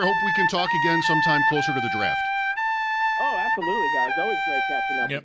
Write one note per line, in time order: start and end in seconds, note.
0.00 0.51 A5
0.56 0.65 G5
0.65 1.03 A#5
1.03 1.54 A5
1.55 2.56 G5
2.56 3.58 A5
3.60 4.08 A#5
4.08 5.10 G5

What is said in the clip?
Hope we can talk again sometime closer to the draft. Oh, absolutely, guys. Always great catching up yep.